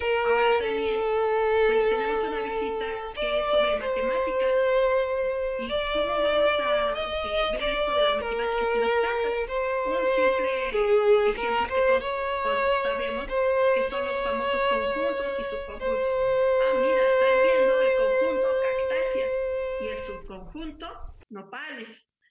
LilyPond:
\new Staff \with { instrumentName = "violin" } { \time 4/4 \tempo 4 = 95 ais'4 a'2.~ | a'4 d''4 c''2~ | c''4 d''2 dis''4 | d''4 ais'2 c''4~ |
c''4 gis'4 ais'8 c''8 cis''4~ | cis''4 c''4 cis''2~ | cis''4 c''2.~ | c''1 | }